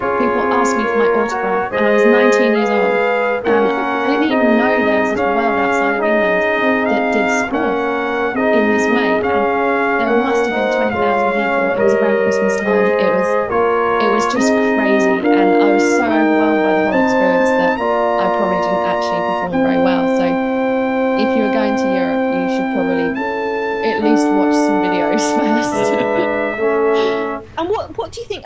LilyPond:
<<
  \new Staff \with { instrumentName = "trumpet" } { \time 4/4 \tempo 4 = 70 cis''2 dis''4 f''4 | fis''4 dis''4 f''4 dis''4 | f''8. fis''4 dis''4 f''4 fis''16~ | fis''8. f''4 dis''2 cis''16~ |
cis''8. dis''4 f''4 g''4 a''16~ | a''8. ais''2 g''4~ g''16~ | g''2. a''4 | fis''2 e''2 | }
  \new Staff \with { instrumentName = "horn" } { \time 4/4 gis'4 ais'4 c''4 b'4 | ais'4 gis'2.~ | gis'8. ais'4 gis'2 ais'16~ | ais'16 c''8 cis''2 c''4 ais'16~ |
ais'8. gis'8 g'8 f'4 ais'4 c''16~ | c''8. d''2 c''4~ c''16~ | c''2~ c''8 ais'8 a'4~ | a'2 b'4 a'4 | }
  \new Staff \with { instrumentName = "trombone" } { \time 4/4 f'4. fis'8 gis'2 | cis'4 dis'4 cis'4 dis'4~ | dis'8. cis'4 dis'4 cis'4~ cis'16~ | cis'16 dis'8 f'8 cis'8 ais'4 gis'4 f'16~ |
f'8. dis'4 ais4 dis'4~ dis'16~ | dis'8. f'2 e'4~ e'16~ | e'1 | d'2. cis'4 | }
  \new Staff \with { instrumentName = "tuba" } { \time 4/4 cis'8 c'8 ais4 gis2 | ais4 c'4 cis'4.~ cis'16 c'16~ | c'8. ais4 c'4 cis'4 ais16~ | ais8. gis4 g4 gis4 ais16~ |
ais8. c'4 d'4 dis'4 c'16~ | c'8. ais2 c'4~ c'16~ | c'2. cis'4 | d'2 gis4 a4 | }
>>